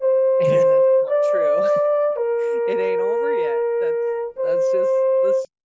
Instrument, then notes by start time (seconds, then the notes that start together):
horn
0.00 C5
1.07 D5
2.16 A#4
4.36 C5